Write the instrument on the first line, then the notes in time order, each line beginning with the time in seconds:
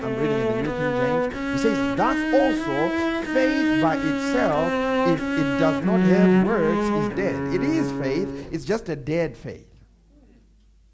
cello
0.00 A3
0.65 B3
1.33 C#4
1.97 D#4
2.58 E4
3.25 D#4
3.87 C#4
4.53 C4
5.18 C#4
5.83 F#3
6.45 G#3
7.13 C#3